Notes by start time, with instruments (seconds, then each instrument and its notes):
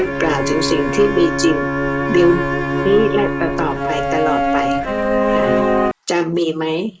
0.00 cello C#3 F4, flute G#4 C#5
3.76 cello C#4, flute F5
4.83 cello G#3 C4, flute D#5
5.39 flute F#4